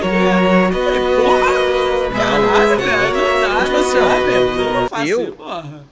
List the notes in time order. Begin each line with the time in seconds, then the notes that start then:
0.00 F#3 F#4 A#4 C#5
0.71 B3 B4 D#5
1.41 A#3
2.12 G#3 G#4 E5
2.78 A#3 F#4 C#5 F#5
3.14 E5
3.48 B3 B4 D#5
4.20 B2
4.57 A#4